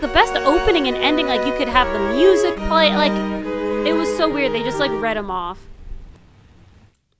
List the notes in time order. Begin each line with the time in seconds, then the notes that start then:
0.00 A#3 F#4 C#5 F#5
0.86 B3 B4 D#5
1.71 E4 G4 A#4 C#5
2.14 G#4
2.55 G3 D#4 A#4 D#5
3.41 G#3 G#4 B4
4.28 D#3 A#4
4.71 G4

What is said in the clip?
the best opening and ending, like you could have the music play. Like it was so weird. They just like read them off.